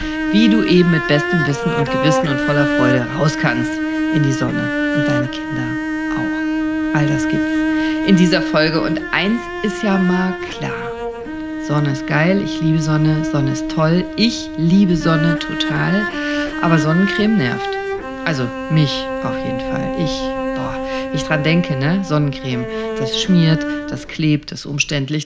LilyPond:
\new Staff \with { instrumentName = "cello" } { \time 4/4 \tempo 4 = 80 dis'4 f'4 ais8 c'8 d'4 | dis'2 d'4 dis'4~ | dis'1 | f'2 ais4 dis'4~ |
dis'1 | d'8 dis'8 f'8 d'8 dis'8 f'8 g'4 | c'1~ | c'2 a4 d'4 | }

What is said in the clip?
wie du eben mit bestem Wissen und Gewissen und voller Freude raus kannst in die Sonne und deine Kinder auch. All das gibt's in dieser Folge. Und eins ist ja mal klar. Sonne ist geil, ich liebe Sonne, Sonne ist toll, ich liebe Sonne total, aber Sonnencreme nervt. Also mich auf jeden Fall. Ich boah, ich dran denke, ne, Sonnencreme, das schmiert, das klebt, das ist umständlich,